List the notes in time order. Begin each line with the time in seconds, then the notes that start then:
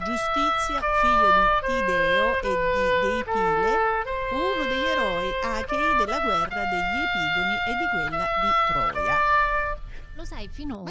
0.00 E5
0.81 D5
1.62 C5
2.43 B4
3.26 A4
4.05 C5
5.68 D5
6.07 E5
6.50 F5
8.11 E5
8.94 D5